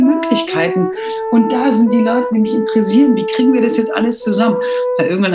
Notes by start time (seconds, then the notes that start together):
0.01 E4
0.47 F#4
0.93 A4
1.86 B4
2.33 A4
4.20 B4